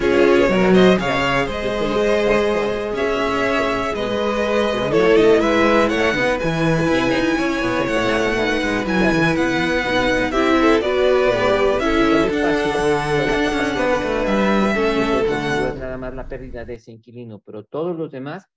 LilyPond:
<<
  \new Staff \with { instrumentName = "violin" } { \time 4/4 \tempo 4 = 122 cis''4. dis''8 f''4 dis''4~ | dis''2 e''2 | dis''2 cis''8 dis''8 e''4 | fis''4 gis''2. |
fis''2 gis''4 fis''4~ | fis''4 e''4 d''2 | e''4 fis''2.~ | fis''4 e''2 fis''4 | }
  \new Staff \with { instrumentName = "violin" } { \time 4/4 gis'4 ais'8 c''8 cis''4 c''4~ | c''2 cis''2 | b'2 a'4 b'4 | cis''8 b'2~ b'8 cis''4~ |
cis''4 b'2.~ | b'4 g'8 a'8 b'2 | a'1 | b'2 a'2 | }
  \new Staff \with { instrumentName = "viola" } { \time 4/4 f'4 fis'4 gis'2~ | gis'1~ | gis'2 e'2~ | e'8 dis'8 e'2.~ |
e'4 dis'4 e'2 | dis'4 e'4 fis'4 g'4 | e'4 d'2.~ | d'2 cis'4 a4 | }
  \new Staff \with { instrumentName = "cello" } { \time 4/4 cis'4 fis4 cis4 gis4~ | gis2 cis'2 | gis2 a4 gis4 | a8 b8 e4 e'8 dis'8 cis'8 b8 |
a4. gis8 fis8 e8 b4~ | b4 c'4 b2 | cis'4 d'4 d4 d'8 cis'8 | b8 a8 g4 a4 d4 | }
>>